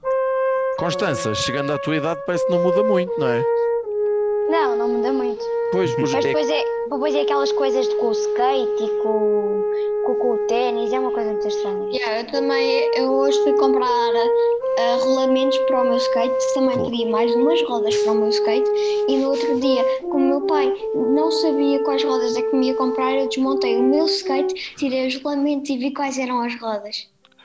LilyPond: \new Staff \with { instrumentName = "horn" } { \time 4/4 \tempo 4 = 78 c''4 cis''2 c''4 | ais'4 gis'2 ais'4~ | ais'4 gis'2.~ | gis'1 |
ais'4 gis'4 ais'4 c''4~ | c''2 ais'4 gis'4~ | gis'4 ais'8 c''8 f'8 g'8 a'4~ | a'2~ a'8 g'4 fis'8 | }